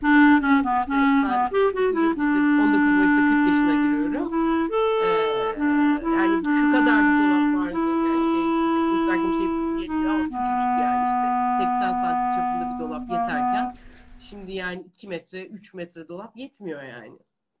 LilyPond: \new Staff \with { instrumentName = "clarinet" } { \time 4/4 \tempo 4 = 140 d'4 cis'8 b8 cis'4 b8 g'8 | fis'8 e'8 d'2.~ | d'2 e'4 a'4~ | a'4 d'4 e'4 d'4~ |
d'2 e'2~ | e'2. dis'4 | b1~ | b2~ b8 ais8 b4 | }